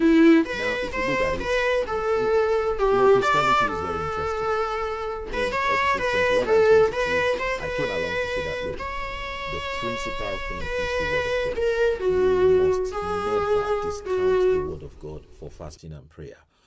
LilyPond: \new Staff \with { instrumentName = "viola" } { \time 4/4 \tempo 4 = 130 e'4 b'4 c''4 b'4 | a'2 g'4 d''4 | a'2.~ a'8 b'8 | cis''4 b'4 a'4 b'4 |
c''8 b'2~ b'8 cis''4~ | cis''2. b'4~ | b'4 ais'4 fis'2 | gis'2~ gis'8 fis'4. | }